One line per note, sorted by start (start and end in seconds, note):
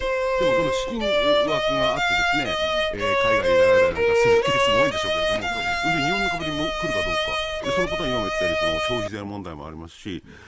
0.00 0.97 C5
1.00 1.47 D5
1.47 1.96 D#5
1.96 2.44 F5
2.44 2.94 D#5
2.99 3.42 C#5
3.42 3.91 C5
3.95 4.42 A#4
4.42 4.91 C#5
4.91 5.40 D#5
5.41 6.39 F5
6.39 7.62 D#5
7.63 7.86 C#5
7.86 9.08 D#5